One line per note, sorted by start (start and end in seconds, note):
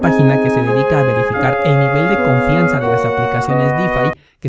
0.00 0.66 C4
0.00 0.66 D#4
0.00 0.66 G#4
0.00 1.33 G#5
0.66 1.32 G#3
0.66 2.80 G#4
0.66 1.32 C5
1.33 2.16 C#4
1.33 3.48 C#5
1.33 2.79 F5
2.16 2.82 B3
2.79 3.47 A#3
2.79 4.13 F#4
2.79 3.45 F#5
3.47 4.13 B3
3.47 4.13 B4
3.47 4.13 D#5